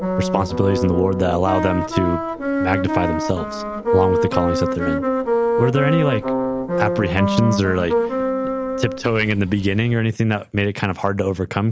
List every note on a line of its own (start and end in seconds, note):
0.00 0.47 F#3
0.47 1.42 B2
1.45 1.90 D#4
1.90 2.37 E4
2.38 2.86 C#4
2.86 3.33 D#4
3.34 3.82 G#3
3.84 4.29 A#3
4.29 4.77 C4
4.77 5.00 C#4
5.00 5.24 C4
5.24 5.72 A#3
5.73 6.20 C4
6.21 6.67 C3
6.67 7.15 F3
7.15 7.61 G3
7.61 7.85 G#3
7.89 8.08 A#3
8.08 9.03 C4